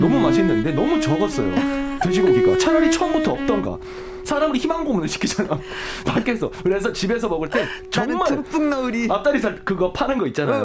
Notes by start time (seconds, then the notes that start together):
0.00 E4
0.65 D#4
1.32 C#4
2.04 F#4
2.65 E4
2.99 D#4
3.35 C#4
3.65 F#4